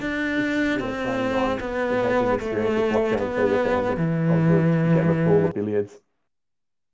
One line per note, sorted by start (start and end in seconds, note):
0.00 0.79 D4
0.79 1.58 C4
1.60 2.39 B3
2.39 3.18 A3
3.18 3.97 B3
3.97 5.52 E3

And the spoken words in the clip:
you know planning on enhancing the experience with blockchain for your fans of of the, the game of pool or billiards?